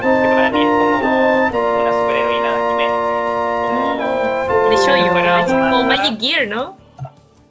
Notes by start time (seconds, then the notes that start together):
0.00 C4 D#4 C5 A5
0.49 D4 F4 A#4 A#5
1.01 C4 D#4 C5 A5
1.50 A#3 F4 D5 A#5
3.97 E4 C5 G5
4.47 A3 F4 A5
4.72 G3
4.96 F3
5.46 C4 E4 G5
5.73 A#4